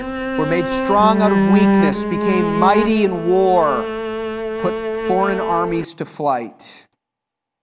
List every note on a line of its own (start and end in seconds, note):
0.00 0.97 C4
0.98 1.93 G3
1.93 2.89 G#3
2.89 5.79 A3